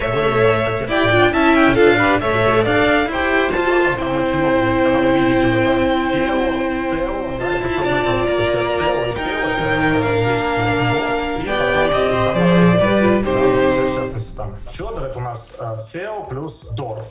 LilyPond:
<<
  \new Staff \with { instrumentName = "violin" } { \time 4/4 \tempo 4 = 136 e''2 g''4 a''8 g''8 | f''4 e''4 f''4 g''4 | a''4 g''2.~ | g''1~ |
g''8. a''2 ais''4~ ais''16~ | ais''8. g''2 f''4~ f''16~ | f''2 g''4 dis''4 | d''2 c''2 | }
  \new Staff \with { instrumentName = "violin" } { \time 4/4 cis''2 d''4 e''4 | a'8 b'8 cis''4 d''4 c''4~ | c''1~ | c''1~ |
c''4.~ c''16 d''2~ d''16~ | d''8. ais'2.~ ais'16~ | ais'2 d''4. c''8~ | c''4 b'4 g'2 | }
  \new Staff \with { instrumentName = "viola" } { \time 4/4 a'2 g'8 f'8 e'4 | f'8 g'8 a'2 g'4 | f'4 e'2.~ | e'1~ |
e'8. f'2.~ f'16~ | f'8. dis'2 d'4~ d'16~ | d'2 g'2 | gis'4 g'8 f'8 dis'2 | }
  \new Staff \with { instrumentName = "cello" } { \time 4/4 a2 e'8 d'8 cis'4 | d'4 a4 d'4 e'4 | f'4 c'2.~ | c'1~ |
c'8. f'8 e'8 d'8 c'8 ais4~ ais16~ | ais8. dis'4 dis4 ais4~ ais16~ | ais2 b4 c'4 | f4 g4 c2 | }
>>